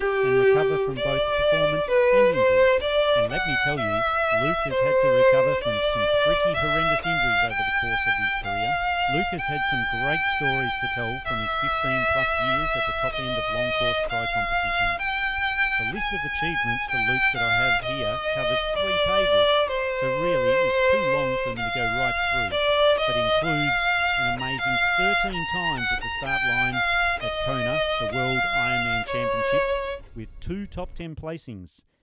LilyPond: \new Staff \with { instrumentName = "violin" } { \time 4/4 \tempo 4 = 64 g'4 d''4 b'8 c''8 d''8 fis''8 | e''4 c''4 d''4 e''8 f''8 | g''4 f''4 g''2 | e''2 dis''4 f''4 |
g''4 gis''4 g''8 f''8 dis''4 | d''4 c''2 f''4 | d''8 dis''8 f''4 ais''16 f''8. ais''8 fis''16 ais''16 | g''8 f''8 dis''4 f''4 cis''4 | }